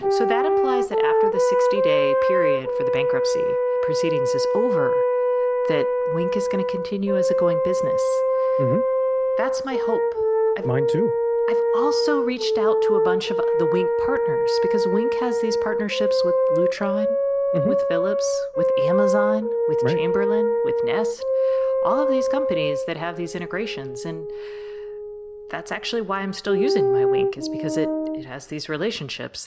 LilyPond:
\new Staff \with { instrumentName = "horn" } { \time 4/4 \tempo 4 = 68 g'4 a'8 b'8 c''4 b'4~ | b'1 | c''2. ais'8 a'8 | ais'2 a'4 ais'4~ |
ais'2 c''4 cis''4~ | cis''4 c''4 ais'2 | c''2 gis'2~ | gis'2 g'4 dis'4 | }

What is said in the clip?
So that implies that after the 60 day period for the bankruptcy, proceedings is over, that Wink is going to continue as a going business. Mm-hmm. That's my hope. I've, Mine too. I've also reached out to a bunch of the Wink partners because Wink has these partnerships with Lutron, mm-hmm. with Philips, with Amazon, with right. Chamberlain, with Nest, all of these companies that have these integrations. And that's actually why I'm still using my Wink is because it it has these relationships